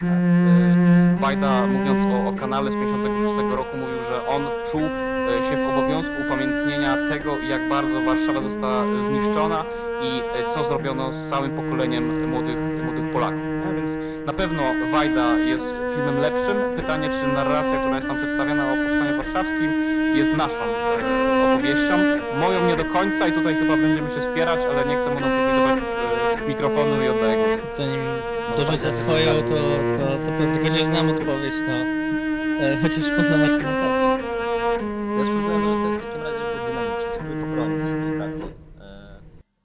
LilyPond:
\new Staff \with { instrumentName = "cello" } { \time 4/4 \tempo 4 = 50 f4 g4 gis4 ais4 | c'4 d'4 dis'4 gis4 | ais4 dis2. | dis'4 b4 c'4 d'4 |
dis'4 ais8 c'8 d'8 ais8 dis'4 | b4 c'8 ais8 a4 ais4 | ais,4 dis4 dis'4. d'8 | c'8 ais8 gis4 ais4 dis4 | }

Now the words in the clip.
Tak? Wajda, mówiąc o, o kanale z 56 roku, mówił, że on czuł E, się w obowiązku upamiętnienia tego, jak bardzo Warszawa została zniszczona i e, co zrobiono z całym pokoleniem młodych, młodych Polaków. Nie? Więc na pewno Wajda jest filmem lepszym. Pytanie, czy narracja, która jest tam przedstawiana o Powstaniu Warszawskim jest naszą e, opowieścią. Moją nie do końca i tutaj chyba będziemy się spierać, ale nie chcę monopolizować e, mikrofonu i oddaję głos. Zanim dorzucę swoją, to, to, to Piotr, chociaż znam odpowiedź, to e, chociaż poznam argumentację. To ja spróbuję może to w takim razie, żeby było dynamicznie. Spróbuję pobronić delikatnie e,